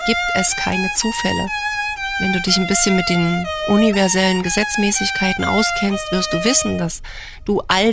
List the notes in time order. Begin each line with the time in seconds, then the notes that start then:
0.00 F5
0.49 G5
0.71 G#5
1.00 A#5
1.47 G#5
1.96 G5
2.47 F5
3.44 D#5
3.93 A#5
4.44 G#5
4.94 G5
5.39 F5
5.90 D#5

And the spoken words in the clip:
gibt es keine Zufälle. wenn du dich ein bisschen mit den universellen Gesetzmäßigkeiten auskennst, wirst du wissen, dass du all